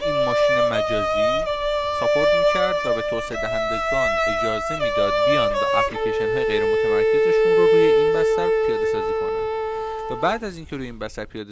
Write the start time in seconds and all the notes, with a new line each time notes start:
0.00 D5
0.72 D#5
1.45 D5
3.32 E5
4.79 D5
5.54 C#5
5.93 A4